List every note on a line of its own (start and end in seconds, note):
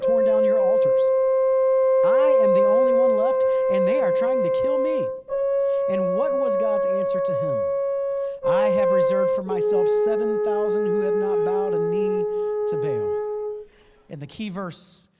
0.00 5.26 C5
5.28 8.42 C#5
8.42 9.46 C5
9.46 13.67 G#4